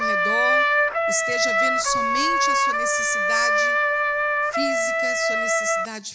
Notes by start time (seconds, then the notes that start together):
0.00 D5
0.94 E5
1.84 C#5
2.72 D5
4.53 E5